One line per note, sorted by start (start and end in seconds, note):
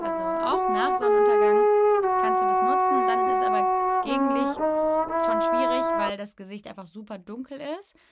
0.00 0.51 E4
0.51 1.01 F#4
1.01 2.02 G#4
2.02 4.05 F#4
4.05 4.56 C#4
4.58 5.08 D#4
5.08 6.09 E4